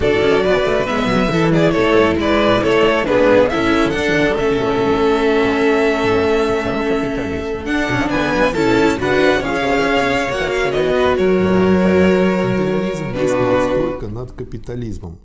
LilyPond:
<<
  \new Staff \with { instrumentName = "violin" } { \time 4/4 \tempo 4 = 137 d''2 e''4. d''8 | cis''4 d''4 cis''4 b'4 | e''4 fis''4 e''2~ | e''1~ |
e''4. fis''4 gis''4 a''8~ | a''8 fis''4 f''2 fis''8 | f''8 dis''4 cis''2~ cis''8~ | cis''2 b'2 | }
  \new Staff \with { instrumentName = "violin" } { \time 4/4 a'4 b'2 a'8 gis'8 | a'4 b'4 a'4 gis'4 | a'1~ | a'1~ |
a'2~ a'8 b'4 a'8~ | a'8 b'4 cis''2~ cis''8~ | cis''4 b'8 ais'2~ ais'8~ | ais'2 fis'2 | }
  \new Staff \with { instrumentName = "viola" } { \time 4/4 fis'2 b4 e'4~ | e'2. d'4 | e'4 d'4 cis'2~ | cis'1~ |
cis'4. d'2 e'8~ | e'8 fis'4 gis'2 fis'8~ | fis'1~ | fis'2 d'2 | }
  \new Staff \with { instrumentName = "cello" } { \time 4/4 d'8 cis'8 b8 a8 gis8 fis8 e4 | a4 gis4 a4 b4 | cis'4 d'4 a2~ | a1~ |
a4. d'8 cis'8 b4 cis'8~ | cis'8 d'4 cis'2 ais8~ | ais8 b4 fis2~ fis8~ | fis2 b,2 | }
>>